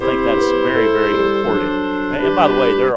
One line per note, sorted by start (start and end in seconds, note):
0.00 0.36 C4
0.00 1.44 E4
0.00 0.72 G4
0.00 2.17 C5
0.36 0.73 B3
0.72 1.09 A3
0.72 2.18 A4
1.12 1.46 G3
1.44 2.19 F#3
1.44 2.90 D4
2.17 2.91 G3
2.17 2.91 G4
2.17 2.90 B4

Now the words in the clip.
think that's very, very important. And by the way, there